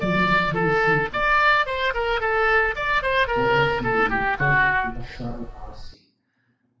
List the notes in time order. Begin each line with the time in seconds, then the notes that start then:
0.00 D5
0.54 A4
1.12 D5
1.66 C5
1.94 A#4
2.20 A4
2.75 D5
3.02 C5
3.27 A#4
3.83 A4
4.09 G4
4.38 F#4